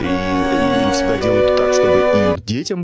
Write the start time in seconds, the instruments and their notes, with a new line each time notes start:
0.00 cello A#3, viola C#4, violin C#5 F#5
1.18 cello B3, viola F#4, violin B4 D5
2.08 viola G#4